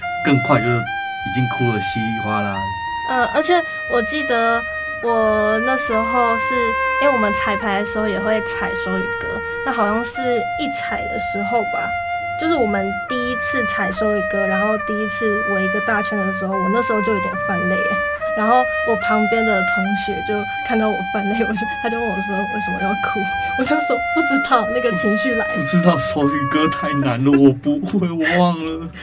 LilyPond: \new Staff \with { instrumentName = "trumpet" } { \time 4/4 \tempo 4 = 71 f''4 g''2 ais''4 | dis''2 d''4 c''4~ | c''4 ais'2. | f''2.~ f''8 d''8~ |
d''8 dis''4 d''2 c''8~ | c''8 d''4 dis''4 f''4 g''8~ | g''4. gis''4. g''4 | f''4 dis''2 cis''4 | }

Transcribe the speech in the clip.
更快，就是已经哭了稀里哗啦。嗯，而且我记得。我那时候是因为我们彩排的时候也会踩手语歌，那好像是一踩的时候吧，就是我们第一次踩手语歌，然后第一次围一个大圈的时候，我那时候就有点犯累耶。然后我旁边的同学就看到我犯泪，我就他就问我说为什么要哭，我就说不知道那个情绪来了。不知道手语歌太难了，我不会，我忘了。